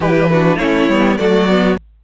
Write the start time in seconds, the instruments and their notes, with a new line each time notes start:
0.00 cello E3, viola E4, violin G4 B4
0.31 viola D4, violin F#4
0.57 cello A3, viola C#4, violin E4 C#5
0.88 cello G3, viola B3
1.17 cello F#3, viola A3, violin F#4 D5
1.48 viola B3